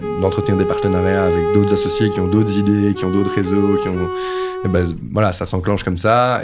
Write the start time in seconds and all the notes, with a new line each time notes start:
0.00 G#4
2.93 F#4
3.44 G#4
3.94 F#4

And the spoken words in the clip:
d'entretenir des partenariats avec d'autres associés qui ont d'autres idées, qui ont d'autres réseaux, qui ont, eh ben voilà, ça s'enclenche comme ça.